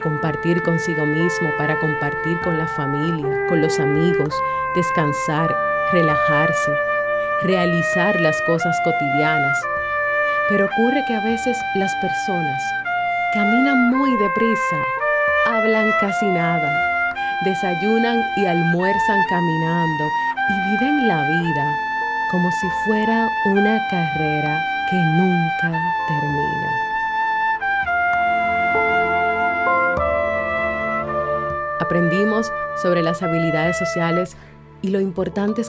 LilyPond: \new Staff \with { instrumentName = "trumpet" } { \time 4/4 \tempo 4 = 56 a'2. g'4 | c''4 d''2 dis''4 | f''4 d''4 g''2 | f''4 c''4 d''8 e''8 f''4 |
g''4. a''8 ais''4 g''4 | a''2 g''2 | a''4.~ a''16 g''16 f''2 | e''4 d''2 e''4 | }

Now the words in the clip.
compartir consigo mismo, para compartir con la familia, con los amigos, descansar, relajarse, realizar las cosas cotidianas. Pero ocurre que a veces las personas caminan muy deprisa, hablan casi nada, desayunan y almuerzan caminando y viven la vida como si fuera una carrera que nunca termina. Aprendimos sobre las habilidades sociales y lo importantes